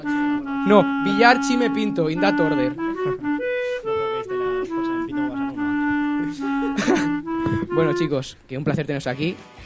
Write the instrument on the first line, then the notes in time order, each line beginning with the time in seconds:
clarinet
0.00 D4
0.41 C#4
2.12 D4
2.75 E4
2.94 F#4
3.20 D4
3.38 B4
3.82 A4
4.25 F#4
4.65 E4
5.08 D4
5.29 C#4
5.54 D4
6.35 C#4
6.82 D4
7.22 E4
7.66 F4